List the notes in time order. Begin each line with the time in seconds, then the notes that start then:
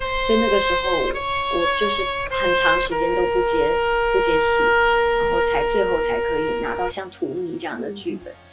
0.00 C5
1.14 C#5
2.30 C5
2.90 A#4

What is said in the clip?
所以那个时候我就是很长时间都不接不接戏，然后才最后才可以拿到像《荼蘼》这样的剧本。